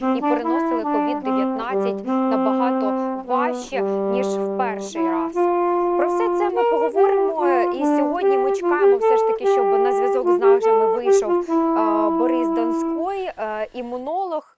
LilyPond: \new Staff \with { instrumentName = "saxophone" } { \time 4/4 \tempo 4 = 147 c'8 d'8 e'4 d'4 c'4 | g4 c'2. | b4 g2. | e'4 f'2. |
ais'4 g'4 f'4 d'4 | g'4 f'8 g'8 a'4 g'4~ | g'4 f'8 g'8 a'4 g'8 f'8 | e'1 | }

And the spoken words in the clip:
і переносили COVID-19 набагато важче, ніж в перший раз. Про все це ми поговоримо. І сьогодні ми чекаємо все ж таки, щоб на зв'язок з нами вийшов е, Борис Донской, е, імунолог,